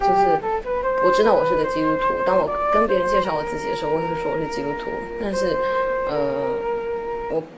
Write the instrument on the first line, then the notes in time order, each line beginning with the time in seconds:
flute
0.00 G4
0.41 A4
0.64 B4
0.82 C5
1.22 B4
1.63 C5
2.46 D5
2.88 C5
3.24 A#4
5.31 C5
6.13 A#4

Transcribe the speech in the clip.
就是我知道我是个基督徒，当我跟别人介绍我自己的时候，我也会说我是基督徒。但是，呃，我